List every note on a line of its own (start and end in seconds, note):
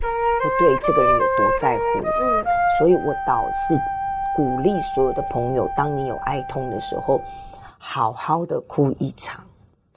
0.02 0.39 A#4
0.39 0.80 C5
0.82 1.19 D5
1.19 1.59 C5
1.61 2.01 A#4
2.02 2.43 D#5
2.44 2.83 F5
2.83 7.70 G5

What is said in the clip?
我对这个人有多在乎。嗯，所以我倒是鼓励所有的朋友，当你有哀痛的时候，好好的哭一场。